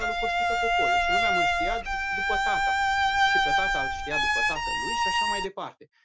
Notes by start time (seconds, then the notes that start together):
0.00 F5
1.85 G5
4.10 G#5
4.55 A#5